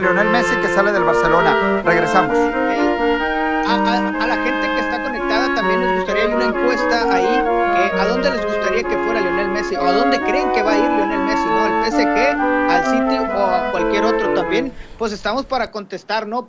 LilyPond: <<
  \new Staff \with { instrumentName = "flute" } { \time 4/4 \tempo 4 = 131 c''2 d''4 e''4 | f''2. g''4 | ais''4 gis''2.~ | gis''16 ais''4 dis''4 cis''4 fis''8.~ |
fis''16 f''4 dis''2 cis''8.~ | cis''4~ cis''16 f''4 fis''4 gis''8.~ | gis''16 a''4.~ a''16 f''4 g''4 | e''2 c''4 b'4 | }
  \new Staff \with { instrumentName = "oboe" } { \time 4/4 a'2 ais'2 | c''4 ais'2.~ | ais'4 c''2~ c''16 cis''8.~ | cis''4~ cis''16 c''8 ais'8 gis'4 ais'8 c''16~ |
c''16 cis''4. c''16 ais'16 c''4 gis'8.~ | gis'4~ gis'16 cis''4. b'4~ b'16~ | b'16 cis''4.~ cis''16 a'4 g'4~ | g'8 a'8 b'4. a'4 gis'8 | }
  \new Staff \with { instrumentName = "clarinet" } { \time 4/4 f'2. g'4 | f'8 dis'8 d'8 dis'8 f'8 d'8 dis'4~ | dis'2.~ dis'16 f'8.~ | f'16 fis'4 gis'8 fis'8 f'8 dis'8 cis'8 dis'16~ |
dis'16 f'4 ais'4 gis'8 fis'8 f'8.~ | f'4~ f'16 gis'4 fis'4 e'8.~ | e'2 d'2 | c'4 b4 e'4 f'8 e'8 | }
  \new Staff \with { instrumentName = "bassoon" } { \time 4/4 f2 ais4 a8 g8 | a4 ais8 c'8 d'8 ais8 dis'4 | g4 gis2~ gis16 cis'8.~ | cis'16 fis4 gis4 cis'8 b8 ais8.~ |
ais8. gis8 fis4 gis4 cis8.~ | cis4~ cis16 cis'4 dis'4 d'8.~ | d'16 cis'8. a4 d'4 b4 | c'4 gis4 a4 d8 e8 | }
>>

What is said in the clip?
Lionel Messi que sale del Barcelona. Regresamos. Eh, a, la gente que está conectada también nos gustaría, hay una encuesta ahí, que a dónde les gustaría que fuera Lionel Messi o a dónde creen que va a ir Lionel Messi, ¿no? Al PSG, al City o a cualquier otro también. Pues estamos para contestar, ¿no?